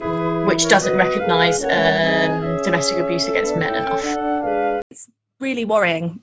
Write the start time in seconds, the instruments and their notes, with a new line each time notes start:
0.00 tuba E3, horn E4, clarinet G#4, flute B4
0.60 clarinet A#4, flute C#5
0.78 tuba B3, horn F#4, clarinet B4, flute D#5
1.19 tuba A#3, horn G#4, flute F5
1.40 tuba G#3
1.58 tuba A#3, horn C#4, clarinet C#5, flute F#5
2.01 tuba C4, horn D#4, clarinet G#4, flute G#5
2.40 tuba C#4, horn C#4, flute E5
3.22 tuba A3, clarinet A4
3.42 tuba B3, horn D4
3.62 tuba C#4, horn E4, flute G5
3.82 tuba A3, horn C#4
4.01 tuba D4, horn D4, flute F#5
4.42 tuba G#3, clarinet B4, flute F5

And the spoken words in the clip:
which doesn't recognize um, domestic abuse against men enough really worrying.